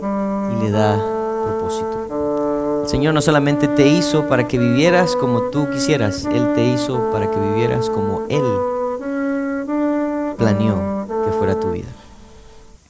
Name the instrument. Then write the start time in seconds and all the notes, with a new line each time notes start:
bassoon
0.00 G3
0.71 A3
2.08 D3
3.47 D4
4.55 C#4
4.82 B3
5.51 C#4
6.23 D4
6.91 A3
8.30 B3
8.98 C#4
9.66 D4
10.38 G3
11.08 A3